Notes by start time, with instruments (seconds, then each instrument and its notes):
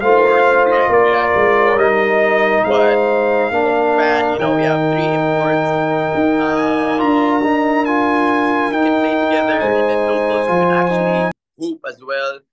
0.00 tuba A3, trombone F4, horn C5, trumpet F5
0.71 trumpet D#5
0.89 tuba A#3, horn A#4, trumpet D5
1.35 tuba G#3
1.75 tuba G3, trombone D#4, trumpet D#5
2.64 tuba G#3, horn C5, trumpet F5
3.50 tuba A#3, trombone D4, horn A#4
4.39 tuba D#3, trombone D#4, trumpet G5
6.14 tuba D#4
6.56 trumpet G#5
6.98 tuba D4, trombone F4, trumpet A#5
7.43 trombone D#4
7.85 trombone F4, trumpet G#5
8.71 tuba D#4, trombone D#4, trumpet G5
9.59 tuba G#3, horn C5, trumpet G#5
10.47 tuba F3, trombone F4
10.89 trombone D#4